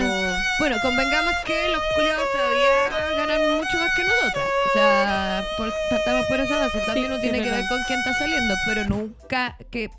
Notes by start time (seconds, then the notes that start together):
0.00 F#5
0.72 F5
1.46 D#5
2.17 C#5
2.91 D#5
3.61 F#5
4.34 C#5
5.08 D#5
7.42 F#5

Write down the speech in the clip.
obvio, po. Bueno, convengamos que los culiados todavía ganan mucho más que nosotras. O sea, por, partamos por esa base. También sí, tiene es que ver verdad. con quién está saliendo, pero nunca que.